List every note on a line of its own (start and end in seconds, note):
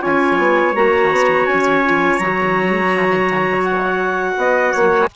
0.00 0.38 C#4
0.00 0.72 F4
0.00 4.36 C#5
0.00 0.73 G#5
0.38 0.74 B3
0.75 1.10 A#3
0.75 1.83 F#4
0.75 1.45 A#5
1.10 1.46 B3
1.45 2.19 C#4
1.45 2.18 G#5
1.83 2.20 F4
2.18 4.35 F#3
2.18 5.07 F#4
2.18 3.62 A#5
3.63 5.07 F#5
4.36 4.73 B3
4.36 4.72 D#5
4.72 5.07 A#3
4.72 5.07 C#5